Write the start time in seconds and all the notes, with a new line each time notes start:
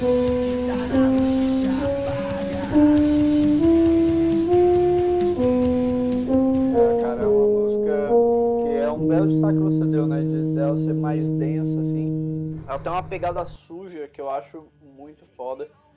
0.00 B3
0.91 C4
1.77 C#4
2.71 D4
3.58 E4
4.46 F4
5.36 B3
6.28 C4
6.72 A#3
7.18 G#3
8.07 A#3
8.96 D#3